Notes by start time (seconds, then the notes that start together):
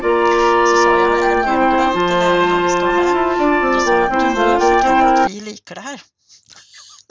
0.00 A#3 F4 D5 A#5
1.21 G5
1.45 C4 E4 C5
1.92 F3 F4 A5
2.89 F4
3.12 E4
3.38 D4 D5
3.61 C4
3.84 A#3 G5
4.09 C4 E4 C5
4.34 A3 F4 F5
4.58 A#3 D5 G5
4.81 C4 E4 C5
5.03 A#4